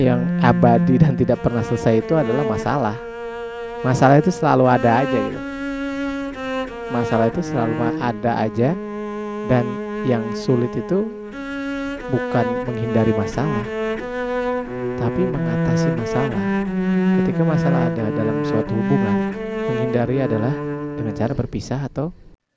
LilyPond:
\new Staff \with { instrumentName = "cello" } { \time 4/4 \tempo 4 = 90 f2 ais4 a4 | ais2. c'4 | cis'4. c'8 ais4 dis4 | gis1~ |
gis4 cis'4 b4 a4 | gis8 a8 b4 b,4 e4 | a8 g8 fis4 e4 d4 | g4 a4 d2 | }